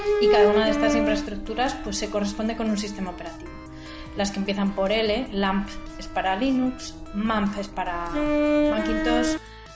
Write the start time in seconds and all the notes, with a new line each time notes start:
0.00 G#4
0.64 D4
1.26 D#4
8.13 D4
8.77 D#4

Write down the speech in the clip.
y cada una de estas infraestructuras pues, se corresponde con un sistema operativo. Las que empiezan por L, LAMP es para Linux, MAMP es para Macintosh,